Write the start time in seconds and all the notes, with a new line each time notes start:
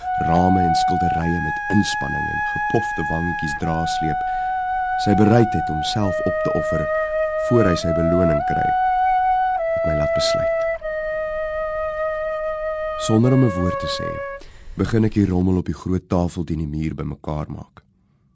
0.00 F#5
1.19 G#5
3.60 F#5
5.99 D#5
7.80 E5
8.38 F#5
9.57 E5
10.81 D#5
13.22 C#5